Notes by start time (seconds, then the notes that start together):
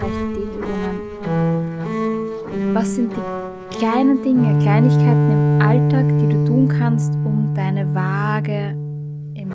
0.00 A3
0.64 G#3
1.24 E3
1.84 A3
2.50 G3
3.14 F#3
3.73 A3
4.35 D3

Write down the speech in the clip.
leichte Dehnübungen. Was sind die kleinen Dinge, Kleinigkeiten im Alltag, die du tun kannst, um deine Waage in